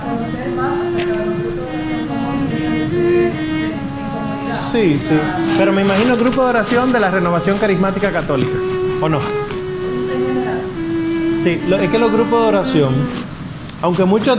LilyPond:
\new Staff \with { instrumentName = "viola" } { \time 4/4 \tempo 4 = 145 cis'8 dis'8 f'2. | dis'4 cis'4 dis'4 f'4 | dis'4 cis'2. | dis'4 e'4 gis'2~ |
gis'1 | fis'2 gis'4 fis'4~ | fis'2 e'2 | d'2~ d'8 c'8 b4 | }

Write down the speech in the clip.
conocer más acerca de los grupos de oración, cómo deberían de ser de- en comunidad? Sí, sí. O sea, Pero me imagino grupo de oración de la renovación carismática católica, ¿o no? En general. Sí, es que los grupos de oración, aunque muchos